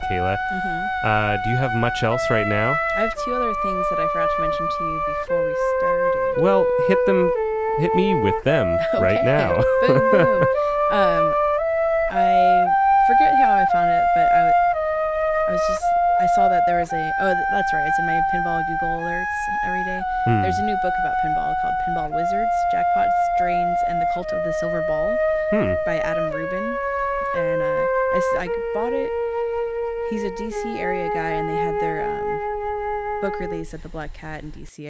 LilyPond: \new Staff \with { instrumentName = "flute" } { \time 4/4 \tempo 4 = 57 fis''2 e''4 d''4~ | d''4 c''4 b'4 a'4 | e''4 c''4 d''4 e''8 f''8 | g''4 f''4 dis''4 f''4 |
g''2 gis''4 fis''4~ | fis''4 f''2 dis''4~ | dis''4 cis''4 c''4 ais'4~ | ais'4 gis'2. | }